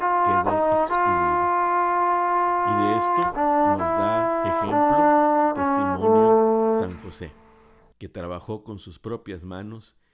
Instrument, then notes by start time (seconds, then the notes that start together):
trombone
0.00 F4
0.49 D#4
0.89 F4
3.35 D4
3.78 E4
4.70 D4
5.55 C#4
5.99 A3